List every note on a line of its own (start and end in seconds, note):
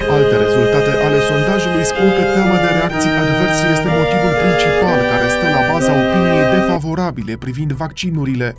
0.00 1.93 G#3
0.00 2.90 G#4
0.00 2.42 C5
0.00 1.93 D#5
1.94 2.43 G3
1.94 2.89 F5
2.42 2.89 F3
2.42 2.91 D5
2.89 3.85 D#3
2.89 4.36 A#4
2.89 3.83 D#5
2.89 3.85 G5
3.83 4.85 A#3
3.83 5.77 D5
3.83 4.84 F5
4.36 4.84 G#4
4.85 5.79 B3
4.85 6.77 G4
4.85 5.80 G5
5.78 6.76 C4
5.78 6.75 C5
5.78 6.77 D#5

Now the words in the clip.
Alte rezultate ale sondajului spun că teama de reacții adverse este motivul principal care stă la baza opiniei defavorabile privind vaccinurile.